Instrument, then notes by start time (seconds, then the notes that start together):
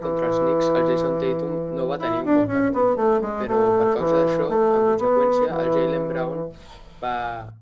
bassoon
0.00 E3
1.99 E4
2.24 D4
2.47 C#4
2.73 B3
2.96 A3
3.21 G#3
3.47 A3
3.98 E3
4.48 A3
4.97 B3
5.49 E3